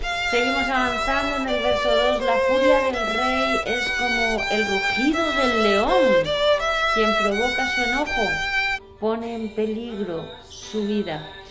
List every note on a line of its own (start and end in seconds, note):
0.02 0.73 F5
0.73 1.46 E5
1.47 2.20 D5
2.20 2.93 C5
2.93 3.66 E5
3.66 4.37 F#5
4.37 5.11 G5
5.13 5.86 E5
5.87 6.24 C5
6.24 6.59 D5
6.59 7.31 E5
7.31 8.04 F#5
8.06 8.79 G5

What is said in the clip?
Seguimos avanzando en el verso 2. La furia del rey es como el rugido del león. Quien provoca su enojo pone en peligro su vida.